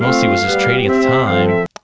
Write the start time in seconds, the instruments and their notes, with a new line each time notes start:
0.00 double bass A3, saxophone C4, horn F4, trumpet F5
0.44 saxophone G3, double bass B3, horn G4
0.84 saxophone C4, double bass C4, trumpet E5
1.26 double bass F3, horn A4, trumpet F5
1.47 trumpet E5